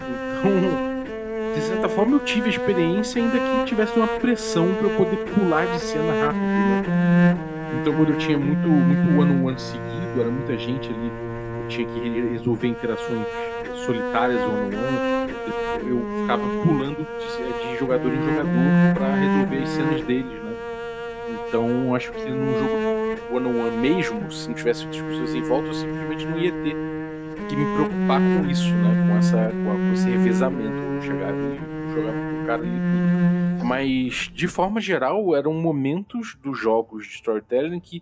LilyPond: \new Staff \with { instrumentName = "cello" } { \time 4/4 \tempo 4 = 57 c'4 a4 b4 c'8 ais8 | a4 ais8 a8 g8 f8 dis4 | f4 ais,2. | ais4 b4 c'8 ais8 gis4 |
ais4 dis8 f8 g8 dis8 ais4~ | ais4 a4 ais4 dis4~ | dis2 gis8 fis8 f4 | fis4 cis4 dis4 f4 | }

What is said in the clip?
Então, de certa forma eu tive a experiência ainda que tivesse uma pressão para eu poder pular de cena rápido, né? Então, quando eu tinha muito muito one-on-one -on -one seguido, era muita gente ali, eu tinha que resolver interações solitárias one-on-one, eu, eu, ficava pulando de, é, de jogador em jogador para resolver as cenas deles, né? Então, acho que num jogo one-on-one -on -one mesmo, se não tivesse outras pessoas em volta, eu simplesmente não ia ter que me preocupar com isso, né? Com, essa, com, a, com esse revezamento. Eu chegava e jogava com o cara ali tudo. Mas, de forma geral, eram momentos dos jogos de storytelling que